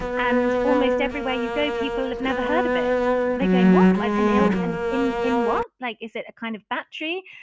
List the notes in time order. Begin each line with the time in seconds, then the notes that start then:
0.00 B3
1.10 A#3
2.28 B3
3.40 F#3
3.95 G#3
4.53 A#3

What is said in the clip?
and almost everywhere you go people have never heard of it they're going what an ill mm. and in in what like is it a kind of battery